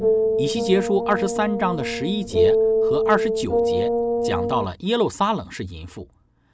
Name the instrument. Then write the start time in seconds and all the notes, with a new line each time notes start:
tuba
0.00 A3
0.56 A#3
2.33 A3
3.50 A#3